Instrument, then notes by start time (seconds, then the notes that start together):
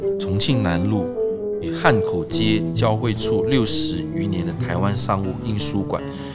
tuba
0.00 G3
0.49 C4
0.91 B3
1.14 A3
1.37 G#3
1.62 E3
1.81 A3
2.30 E3
2.73 A2
3.21 A3
3.66 D#3
4.11 E3
4.58 B2